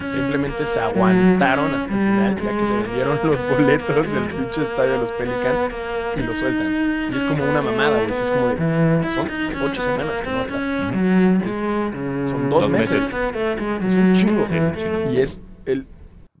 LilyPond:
\new Staff \with { instrumentName = "cello" } { \time 4/4 \tempo 4 = 126 cis'4 ais4 fis4 cis'4 | g4 gis4 ais4 b4 | ais8 gis8 ais2 b4 | ais4 dis'2 cis'8 b8 |
a4 b4 e4 e'8 dis'8 | cis'8 b8 ais8 c'8 cis'4 fis4 | gis4 cis2 cis'8 b8 | a8 gis8 fis4 gis8 e8 a4 | }